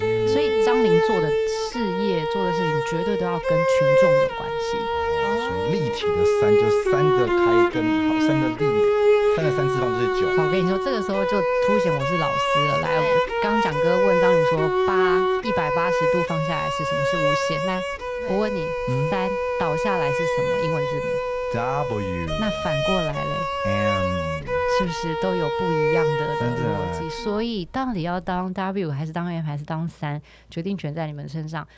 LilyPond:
\new Staff \with { instrumentName = "violin" } { \time 4/4 \tempo 4 = 70 a'2 ais'2 | c''4 ais'2 gis'4 | fis'8 f'8 dis'4 gis'4 fis'4~ | fis'4 b'4 cis''4 b'8 ais'8 |
b'4 fis'4 b'4 cis''4~ | cis''4 b'2.~ | b'2 dis''4 cis''4~ | cis''8 b'8 ais'2. | }